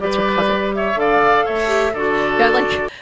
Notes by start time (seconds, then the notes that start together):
0.00 G3 G4 B4 D5
0.75 C#5 E5
0.95 D3 A4 D5 F5
1.45 A3 C#5 E5
1.67 G4
1.93 D3 F#4 A4 D5